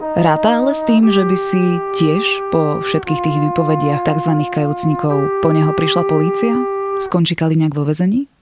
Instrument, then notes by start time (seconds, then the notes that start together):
trombone
0.00 D#4
1.02 G4
3.05 F4
5.08 G4